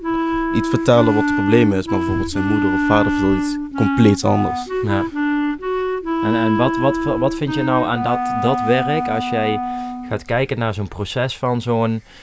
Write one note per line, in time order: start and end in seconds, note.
0.00 0.92 E4
0.92 1.83 D4
1.83 2.30 E4
2.32 3.70 D4
3.70 4.17 C#4
4.20 4.66 B3
4.66 4.85 F#4
4.85 5.08 E4
5.11 5.58 D4
5.58 6.02 F#4
6.02 7.41 E4
7.43 7.89 D#4
7.91 10.24 B3